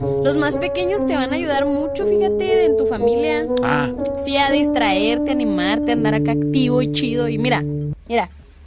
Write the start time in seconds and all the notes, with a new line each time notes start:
0.00 C#3
0.51 C#4
0.95 C4
1.52 C#4
1.99 G#3
2.46 A3
2.99 A#3
3.47 B3
3.97 C#4
4.48 D4
5.96 D3